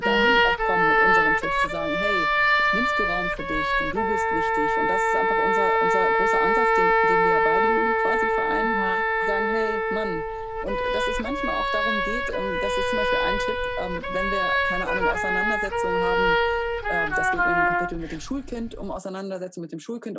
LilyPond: \new Staff \with { instrumentName = "oboe" } { \time 4/4 \tempo 4 = 107 ais'4 a'4. cis''8 d''4~ | d''2 cis''4 a'4~ | a'1~ | a'1~ |
a'2. b'4 | cis''2 b'2~ | b'4 cis''4. b'16 ais'16 gis'4 | ais'2 gis'8 fis'8 f'4 | }